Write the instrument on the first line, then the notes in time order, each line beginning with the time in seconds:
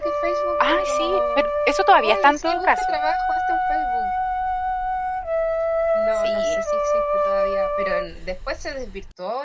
flute
0.00 D5
2.42 F#5
5.23 E5
6.65 D5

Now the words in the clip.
que Facebook. Ah, sí, pero eso todavía está en todo caso. trabajo hasta un Facebook. No, no sé si existe todavía, pero después se desvirtuó